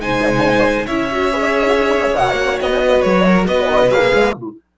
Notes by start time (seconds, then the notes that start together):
0.00 G#3 D#4 C5 G#5
0.86 C#4 E4 C#5 E5
1.11 F#4
1.31 G#4
2.15 A#3 F#4 F#5
2.61 B3 D#5
2.82 B4
3.01 F#3 C#5
3.26 A#4
3.47 B3 B4 D#5
3.90 A#3 G#4 F5
4.13 G#3